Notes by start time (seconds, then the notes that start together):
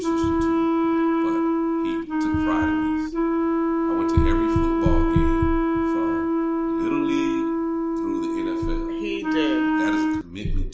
0.00 E4
2.06 D#4
3.12 E4
9.21 D#4